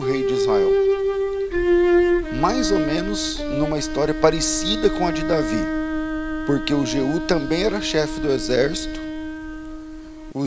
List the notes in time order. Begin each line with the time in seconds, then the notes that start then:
0.00 G4
1.51 F4
2.23 D#4
3.36 D4
3.76 D#4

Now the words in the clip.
rei de Israel. Mais ou menos numa história parecida com a de Davi, porque o Jeú também era chefe do exército. O